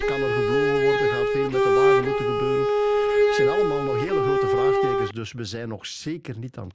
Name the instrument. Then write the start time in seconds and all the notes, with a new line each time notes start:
violin
0.00 G#4
1.52 G4
2.04 G#4
4.09 G4